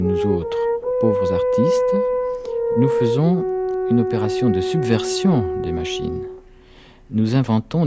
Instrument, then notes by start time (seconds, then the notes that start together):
horn
0.00 G#4
0.40 A#4
0.82 B4
2.44 A#4
3.22 F#4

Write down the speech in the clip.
nous autres, pauvres artistes? Nous faisons une opération de subversion des machines. Nous inventons